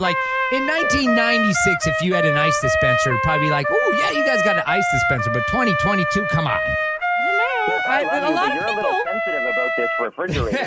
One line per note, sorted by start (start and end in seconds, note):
0.02 0.76 C5
0.76 1.02 D5
1.05 1.54 D#5
1.54 1.80 F5
1.80 2.06 D#5
2.11 2.61 D5
2.61 3.10 D#5
3.10 3.61 C5
3.63 4.12 D5
4.12 4.64 D#5
4.67 5.17 F5
5.17 6.46 D5
6.46 6.98 D#5
7.00 7.48 F5
7.48 8.00 F#5
8.02 9.05 G#5
9.05 10.06 E5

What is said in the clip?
Like in 1996, if you had an ice dispenser, it'd probably be like, oh yeah, you guys got an ice dispenser. But 2022, come on. I don't know. I I, love a you, lot but of you're a little sensitive about this refrigerator.